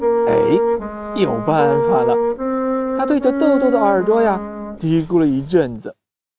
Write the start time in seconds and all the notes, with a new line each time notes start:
0.00 A#3
0.78 G#3
1.56 A#3
2.36 C4
3.19 C#4
3.97 G#3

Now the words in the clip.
哎，有办法了！他对着豆豆的耳朵呀嘀咕了一阵子。